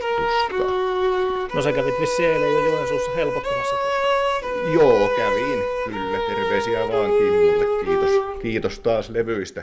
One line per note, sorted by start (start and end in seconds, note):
0.00 0.49 A#4
0.50 1.48 F#4
1.49 3.43 B4
3.43 4.42 C#5
4.42 5.89 B4
5.92 6.90 A#4
6.90 7.85 G#4
7.85 8.34 G4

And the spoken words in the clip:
tuskaa. No sä kävit vissiin eilen jo Joensuussa helpottamassa tuskaa. Joo, kävin kyllä. Terveisiä vaan Kimmolle. Kiitos. Kiitos taas levyistä.